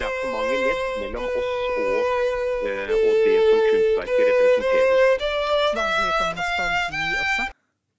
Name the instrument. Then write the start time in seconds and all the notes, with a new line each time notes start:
violin
0.00 C5
1.16 B4
2.87 A4
4.06 B4
4.60 C5
5.19 D5
5.75 E5
6.36 F5
6.91 G5